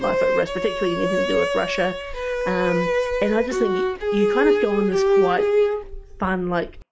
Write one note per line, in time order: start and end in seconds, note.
0.00 0.45 C5
0.45 2.13 C#5
2.13 3.50 B4
3.51 3.96 F#4
4.00 4.91 G#4
4.91 5.37 G4
5.37 5.82 G#4